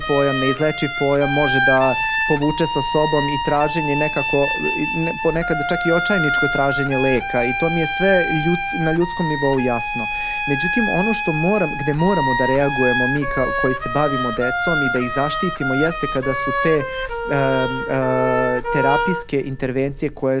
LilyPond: \new Staff \with { instrumentName = "oboe" } { \time 4/4 \tempo 4 = 100 dis''4 f''4 g''4 a''4 | ais''2 a''2~ | a''4 f''2~ f''8 gis''8 | g''2. ais''4 |
gis''1 | ais''4 gis''4 cis''4 dis''4 | f''4 dis''4 f''8 dis''8 cis''4 | c''8 ais'4. a'4 ais'4 | }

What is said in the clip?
pojam, neizlečiv pojam može da povuče sa sobom i traženje nekako, ne, ponekad čak i očajničko traženje leka i to mi je sve ljuds, na ljudskom nivou jasno. Međutim, ono što moram, gde moramo da reagujemo mi kao, koji se bavimo decom i da ih zaštitimo jeste kada su te uh, terapijske intervencije koje